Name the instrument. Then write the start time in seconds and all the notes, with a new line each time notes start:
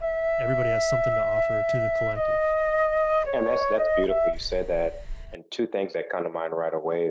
flute
0.00 E5
2.15 D#5
3.25 C#5
3.77 D#5
4.08 E5